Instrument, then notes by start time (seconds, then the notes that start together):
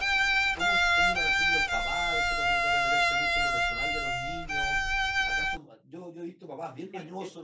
violin
0.00 G5
0.59 F5
1.15 G5
1.67 F5
4.48 G5